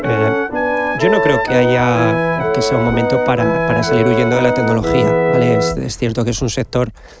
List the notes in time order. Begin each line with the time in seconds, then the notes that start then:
0.00 C#4 A4 F#5
0.48 B3 D4 B4 G#5
0.97 A3 E4 C#5 A5
1.43 B3 D#4 B4 F#5
1.94 E3 E4 G#5
2.39 A3 C#5 F#5
2.88 B3 D#4 B4
3.35 E3 E4 G#5
3.82 A3 C#5 F#5
4.33 B3 D#4 B4
4.57 A4
4.80 E3 B3 G#4 E5